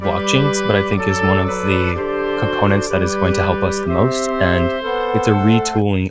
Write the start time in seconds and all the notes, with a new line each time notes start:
0.00 G3 G4 B4 D5
0.94 F#3 A4
1.47 B4
1.94 D3 G4 C5
2.41 F#4
2.87 G4 B4
2.93 G3
3.85 C4 C5 E5
4.80 B3 A4 F#5
5.31 A3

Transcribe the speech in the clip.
blockchains, but I think is one of the components that is going to help us the most. And it's a retooling